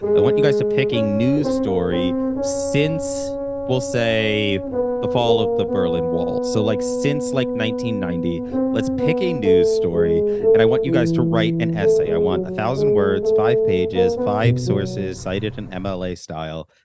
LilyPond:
\new Staff \with { instrumentName = "tuba" } { \time 4/4 \tempo 4 = 127 gis2 cis'4 c'8 ais8 | c'4 cis'2.~ | cis'2 b4 ais4 | b1~ |
b2 c'4 b4 | a4 gis4 a4 e4~ | e4 a8 gis8 fis4 gis4 | a4. ais8 b8 b,8 fis4 | }